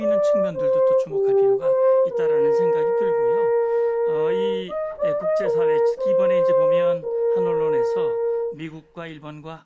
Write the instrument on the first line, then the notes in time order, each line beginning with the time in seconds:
horn
0.00 D5
0.54 C5
1.10 G4
1.60 C5
2.10 A#4
4.68 D#5
4.98 D5
5.21 D#5
5.45 A#4
5.97 C5
7.03 A#4